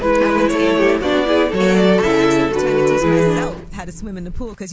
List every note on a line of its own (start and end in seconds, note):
0.00 0.50 G#3
0.00 1.03 E4
0.00 0.50 B4
0.00 0.48 B4
0.48 1.00 A3
0.48 0.77 A4
0.48 0.98 C#5
0.77 1.01 G4
1.00 1.50 B3
1.00 1.25 D4
1.00 1.26 F#4
1.00 1.52 D5
1.25 1.50 E4
1.25 1.48 G#4
1.48 2.01 F#3
1.48 2.03 F#4
1.48 2.98 A4
1.48 1.75 C#5
1.75 2.00 D5
2.01 2.51 C#3
2.01 2.50 E4
2.01 2.52 E5
2.50 3.01 D3
2.50 3.00 F#4
2.50 3.54 B4
3.01 3.51 E3
3.01 3.26 E4
3.01 3.51 G#4
3.26 3.51 D4